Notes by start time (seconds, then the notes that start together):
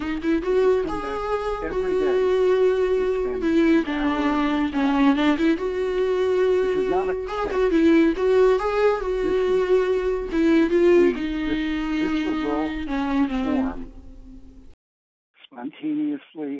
0.00 D#4
0.22 E4
0.42 F#4
0.88 G#4
1.70 F#4
3.41 E4
3.86 D4
4.73 C#4
5.15 D4
5.38 E4
5.57 F#4
7.28 G#4
7.50 F#4
7.70 E4
8.16 F#4
8.59 G#4
9.00 F#4
10.32 E4
10.70 F4
11.15 D#4
12.87 C#4
13.28 C4